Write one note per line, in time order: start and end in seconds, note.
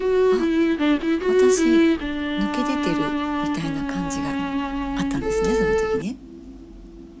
0.00 0.39 F#4
0.39 0.78 E4
0.78 0.98 D4
1.02 1.20 E4
1.20 1.57 F#4
1.57 1.97 E4
2.00 3.60 D4
3.60 5.20 C#4
5.21 6.01 A4